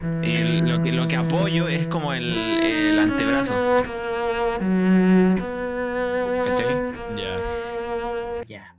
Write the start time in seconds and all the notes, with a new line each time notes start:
0.02 E3
2.34 E4
2.70 D#4
3.08 C#4
3.46 B3
3.85 A#3
4.59 F#3
5.40 B3
6.94 A#3